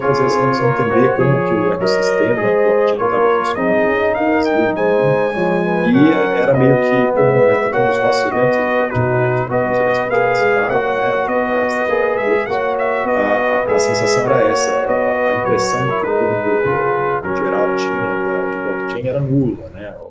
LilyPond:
<<
  \new Staff \with { instrumentName = "trumpet" } { \time 4/4 \tempo 4 = 101 cis''2. dis''4~ | dis''4 cis''4 dis''4 f''8 g''8 | gis''2 fis''4 dis''4 | e''4 fis''4 dis''4 b'4 |
dis''4 f''4 fis''4 dis''4~ | dis''8 e''8 fis''8 e''8 dis''4 e''4 | cis''4 dis''4 cis''4 b'4~ | b'4 ais'2. | }
  \new Staff \with { instrumentName = "horn" } { \time 4/4 gis'4 ais'8 c''8 cis''2 | c''4 ais'4 gis'4 ais'4 | c''4 cis''8 b'8 ais'4 fis'4 | b'4 cis''4 b'4 fis'4 |
b'2 cis''4 b'4~ | b'4 cis''4 b'2 | cis''4. b'4 ais'4 gis'8~ | gis'4 fis'2. | }
  \new Staff \with { instrumentName = "trombone" } { \time 4/4 f'4. fis'8 gis'4 ais'4 | gis'4 f'4 dis'2~ | dis'4 gis4 cis'4 b4~ | b4 fis'2 dis'4 |
fis'4 gis'4 fis'2 | gis'4 fis'2 gis'4 | fis'2~ fis'8. e'16 dis'4 | f'4 cis'2. | }
  \new Staff \with { instrumentName = "tuba" } { \time 4/4 cis'8 c'8 ais4 f4 fis4 | gis4 ais4 c'8 cis'8 dis'4 | gis4 f4 fis4 b4 | gis4 ais4 b4 b,4 |
b4 ais8 gis8 ais4 b4 | ais8 gis8 ais4 b4 gis4 | ais4 b4 fis4 gis4 | cis4 fis2. | }
>>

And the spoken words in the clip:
a fazer essa conexão, entender como que o ecossistema de blockchain estava funcionando dentro do Brasil e no mundo, e era meio que comum, né, tanto nos nossos eventos do Blockchain Connect, quanto nos eventos que a gente participava, né, Blockmaster e vários outros, a, a, sensação era essa, a, a, impressão que o público em geral tinha da, de blockchain era nula, né?